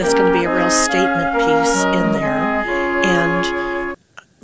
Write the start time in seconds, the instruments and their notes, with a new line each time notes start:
0.00 bassoon A#3, clarinet C#4, oboe G4, flute A#4
0.42 bassoon C4, clarinet D#4, oboe G#4, flute D#5
0.87 bassoon C#4, clarinet C#4, flute F5
1.33 bassoon A#3, oboe A#4
1.73 bassoon F#3, flute D#5
2.20 bassoon G#3, clarinet C4, oboe G#4
2.64 bassoon C#3, clarinet F4, flute C#5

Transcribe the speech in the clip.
Mm-hmm. going to be a real statement piece in there, and